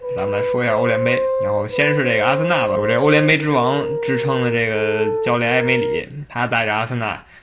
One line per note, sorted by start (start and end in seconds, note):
0.00 0.65 B4
0.65 1.66 C5
1.69 2.02 B4
2.02 3.37 C5
3.37 4.72 A#4
4.72 5.37 A4
5.37 6.04 A#4